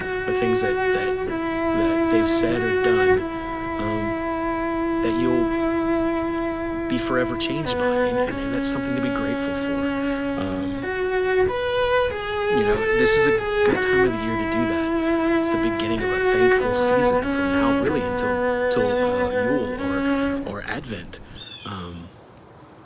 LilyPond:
\new Staff \with { instrumentName = "cello" } { \time 4/4 \tempo 4 = 94 fis'2 e'2 | fis'4 e'2.~ | e'1 | b4 cis'2.~ |
cis'4 fis'4 b'4 gis'4 | a'4 gis'8 fis'8 e'2~ | e'4 fis'4 b4 cis'4 | b2. cis'4 | }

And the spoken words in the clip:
the things that that that they've said or done, um, that you'll be forever changed by, and, and, and, that's something to be grateful for. Um, you know, this is a good time of the year to do that. It's the beginning of a thankful season from now, really, until till uh, Yule or or Advent. Um,